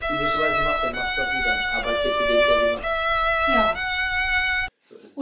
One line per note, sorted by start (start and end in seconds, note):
0.01 0.93 E5
0.93 1.83 F#5
1.83 2.77 D5
2.83 3.75 E5
3.75 4.68 F#5